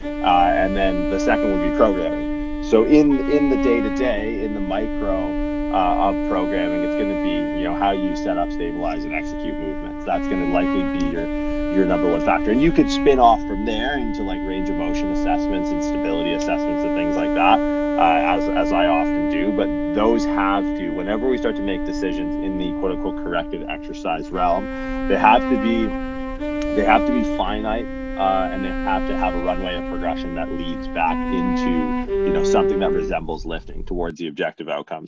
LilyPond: \new Staff \with { instrumentName = "viola" } { \time 4/4 \tempo 4 = 58 d'2. cis'4 | d'1~ | d'4.~ d'16 cis'4 d'4~ d'16~ | d'16 cis'8 d'2.~ d'16~ |
d'1~ | d'2.~ d'8 c'8~ | c'4. d'4 c'4.~ | c'2 b4 g4 | }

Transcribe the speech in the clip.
uh, and then the second would be programming. So in in the day to day, in the micro uh, of programming, it's going to be you know how you set up, stabilize, and execute movements. That's going to likely be your your number one factor. And you could spin off from there into like range of motion assessments and stability assessments and things like that, uh, as as I often do. But those have to, whenever we start to make decisions in the quote unquote corrected exercise realm, they have to be they have to be finite uh, and they have to have a runway of progression that leads back into you know something that resembles lifting towards the objective outcome.